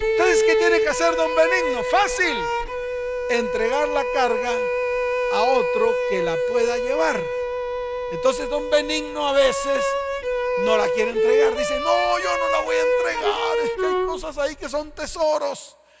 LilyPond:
\new Staff \with { instrumentName = "violin" } { \time 4/4 \tempo 4 = 135 a'2 b'2~ | b'4 ais'4 b'2~ | b'1~ | b'1~ |
b'1~ | b'4 cis''2 b'4~ | b'4 a'4 d''4. cis''8~ | cis''8 b'4 ais'16 gis'16 ais'4 fis'4 | }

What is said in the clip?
Entonces, ¿qué tiene que hacer don Benigno? Fácil, entregar la carga a otro que la pueda llevar. Entonces, don Benigno a veces no la quiere entregar. Dice, no, yo no la voy a entregar. Es que hay cosas ahí que son tesoros.